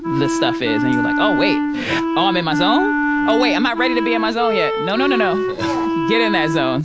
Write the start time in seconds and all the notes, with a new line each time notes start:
0.00 E4
0.61 D4
1.85 E4
2.46 D4
3.72 E4
4.35 A4
4.92 F#4
5.57 E4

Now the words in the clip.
the stuff is, and you're like, oh wait, oh I'm in my zone. Oh wait, I'm not ready to be in my zone yet. No, no, no, no. Get in that zone.